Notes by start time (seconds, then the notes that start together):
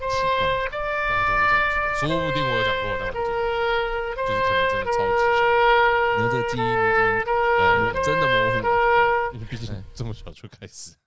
0.00 C5
0.71 D5
2.08 C5
3.14 A#4
4.16 C5
4.85 A#4
6.56 A4
7.26 A#4
7.94 C5
8.63 A#4